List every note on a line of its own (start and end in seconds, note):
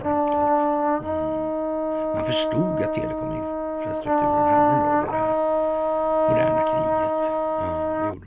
0.00 1.01 D4
1.01 4.04 D#4
4.04 5.06 D4
5.10 8.14 D#4